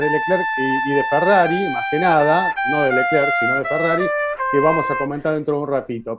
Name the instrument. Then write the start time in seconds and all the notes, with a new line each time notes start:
trumpet
0.00 A5
1.44 G5
2.18 A5
2.56 G5
2.90 F5
3.63 E5
3.99 D5
4.38 C5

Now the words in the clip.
de Leclerc y, de Ferrari, más que nada, no de Leclerc, sino de Ferrari, que vamos a comentar dentro de un ratito.